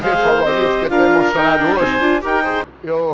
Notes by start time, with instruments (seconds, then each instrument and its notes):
0.00 bassoon G#3, viola G#4, oboe C5, clarinet F5
0.22 bassoon A#3
0.44 bassoon C4, viola G4, clarinet D#5
0.88 bassoon D4, viola F4, oboe A#4, clarinet F5
1.35 viola D#4, bassoon D#4, clarinet G5
1.57 viola D4
1.76 bassoon C4, viola D#4, oboe C5, clarinet G#5
1.99 bassoon D4, viola F4
2.21 bassoon D#4, viola G4, oboe A#4, clarinet G5
2.43 viola G#4, oboe C5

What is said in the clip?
Rê falou ali, eu fiquei até emocionado hoje. Eu